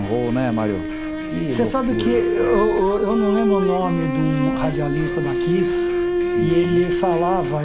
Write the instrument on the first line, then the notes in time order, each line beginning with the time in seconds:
viola
0.02 D#4
1.89 F4
2.87 G4
3.81 C4
4.71 F4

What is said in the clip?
roll, né, Mário? Você sabe que eu, eu não lembro o nome de um radialista da Kiss e ele falava,